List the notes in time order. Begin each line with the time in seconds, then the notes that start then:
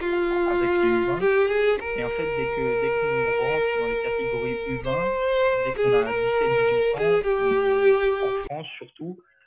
0.00 F4
1.20 G4
1.48 G#4
1.80 A#4
4.84 C5
5.76 G#4
6.05 A#4
6.98 G#4
7.23 G4